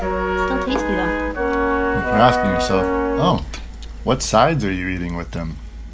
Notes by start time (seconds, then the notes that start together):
0.00 F#3 F#4 A#4 C#5
0.67 G#3 D#4 G#4 B4
1.33 A#3 C#4 F#4 C#5
2.01 B3 D#5
2.67 A#3 C#4 C#5